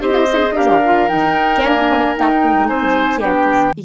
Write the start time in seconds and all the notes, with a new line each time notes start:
0.00 C4 G4 C5 D#5
0.31 G#4
0.54 D4 G4 A#4 F5
0.84 F4
1.08 D#4 G5
1.62 A#3 D4 G#5
2.15 D#4 G5
2.66 C4 C5 G#5
3.19 B3 D4 G4 G5